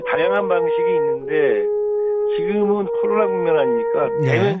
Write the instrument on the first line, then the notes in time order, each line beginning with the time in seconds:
horn
0.00 B4
0.38 A#4
1.21 G#4
2.83 A#4